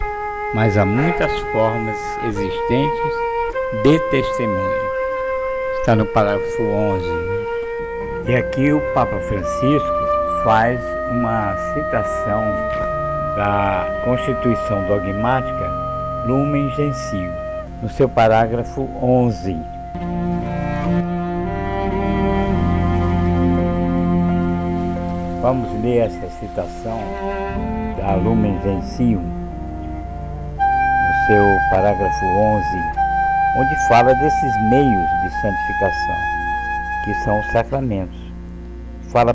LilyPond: \new Staff \with { instrumentName = "flute" } { \time 4/4 \tempo 4 = 51 gis'2 ais'4 c''4~ | c''4 ais'2 c''4 | d''4 dis''2.~ | dis''2. f''4~ |
f''1~ | f''1~ | f''2 g''4 gis''4 | g''2 gis''2 | }